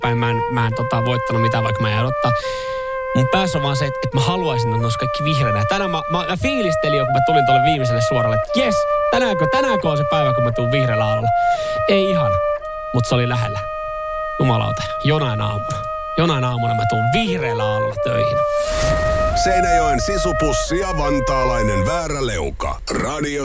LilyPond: \new Staff \with { instrumentName = "flute" } { \time 4/4 \tempo 4 = 87 ais'4 c''2 d''8 c''8~ | c''2 ais'4 d''4~ | d''4~ d''16 dis''4 f''4 dis''8.~ | dis''16 d''4 c''4 d''4 dis''8.~ |
dis''16 f''8 dis''8 d''4 dis''4.~ dis''16~ | dis''1 | f''4 ais'8 c''8 d''4 dis''4 | f''4 dis''4 cis''8 c''4. | }